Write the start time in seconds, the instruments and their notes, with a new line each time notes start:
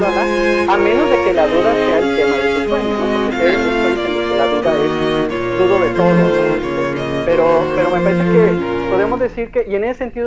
0.00 cello G#3, viola F4, violin C5 G#5
0.67 cello A#3, violin A#4 C#5
1.33 cello C4, viola D#4, violin G#4 D#5
1.99 cello C#4, viola C#4, violin F5
2.66 cello G#3, viola C4, violin D#5
2.97 violin F#4
3.31 cello A3, violin F4 F5
3.95 cello A#3, viola A#3, violin D5
4.62 cello D#3, violin F#4 D#5
5.29 cello A#2, violin F4 C#5
5.93 cello F3, viola A3, violin C5
6.28 cello D#3
6.61 cello C#3, viola A#3, violin C#5
6.96 violin D#5
7.27 cello D#3, violin F#4 C5
7.93 cello F3, violin F4
8.25 viola A3
8.56 cello A#2, viola C#4, violin A#4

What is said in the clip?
a a menos de que la duda sea el tema de tu sueño, ¿no? Porque si hay, sueños en los que la duda es, dudo de todo, ¿no? Este, pero, pero me parece que podemos decir que, y en ese sentido